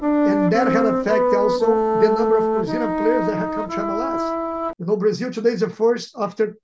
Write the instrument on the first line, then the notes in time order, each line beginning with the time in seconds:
bassoon
0.00 D4
0.52 C4
1.07 B3
1.59 A3
2.65 D#4
3.68 E4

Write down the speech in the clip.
and that had affected also the number of Brazilian players that had come to MLS. You know, Brazil today is the first after